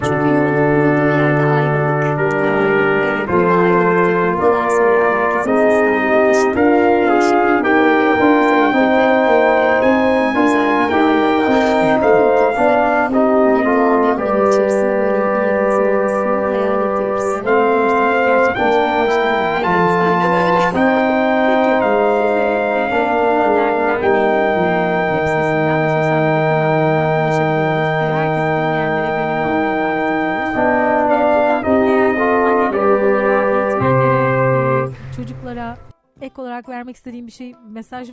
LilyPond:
<<
  \new Staff \with { instrumentName = "trumpet" } { \time 4/4 \tempo 4 = 55 a'2 ais'4 c''4 | d''4 dis''4 f''4 g''4~ | g''4 gis''4 g''4 f''4 | dis''4 d''2. |
f''4 g''4 a''4 g''4 | f''2 g''2~ | g''1~ | g''8 f''8 dis''4 d''4 c''4 | }
  \new Staff \with { instrumentName = "horn" } { \time 4/4 fis'2 g'4 a'4 | ais'4 gis'8 g'8 f'4 ais'4 | c''4. ais'4. c''8 d''8 | g'8 a'8 b'2. |
c''4 ais'4 a'8 b'8 c''4~ | c''4 ais'2.~ | ais'1 | dis''8 d''8 g'8 a'8 b'4 c''4 | }
  \new Staff \with { instrumentName = "trombone" } { \time 4/4 d'2. f'4~ | f'4 dis'4 ais'8 gis'8 g'8 f'8 | dis'4. f'8 g'8 dis'4 d'8 | dis'8 f'8 g'2. |
c'4 d'8 e'8 f'4 dis'4~ | dis'4 d'4 dis'2~ | dis'1 | d'4 dis'8 f'8 g'2 | }
  \new Staff \with { instrumentName = "tuba" } { \time 4/4 d2 g4 f4 | ais4 c'4 d'4 dis'8 d'8 | c'8 ais8 c'8 d'8 dis'8 c'8 a8 b8 | c'4 g2. |
a4 ais4 f4 c'4 | gis4 ais8 gis8 g8 f8 dis4~ | dis2. dis'4 | b4 c'4 g4 c4 | }
>>